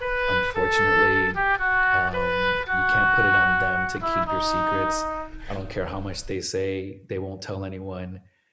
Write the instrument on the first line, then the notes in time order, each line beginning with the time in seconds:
oboe
0.00 B4
0.54 A4
1.34 G4
1.58 F#4
2.13 B4
2.66 F#4
4.01 E4
4.26 D#4